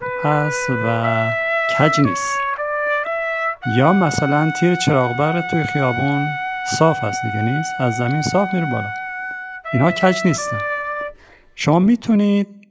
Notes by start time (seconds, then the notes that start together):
0.00 B4
1.02 E5
2.04 C#5
2.57 D5
3.04 E5
3.61 F#5
9.64 E5
10.37 D5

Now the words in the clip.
هست و کج نیست. یا مثلا تیر چراغ برق توی خیابون صاف هست دیگه نیست از زمین صاف میره بالا. اینها کج نیستن. شما می‌تونید